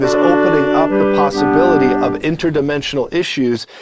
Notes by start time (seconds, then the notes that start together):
0.00 D3 D4 F#4 D5
0.87 G3 G4 B4
1.31 G2 B3 D4 G4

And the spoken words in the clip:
is opening up the possibility of interdimensional issues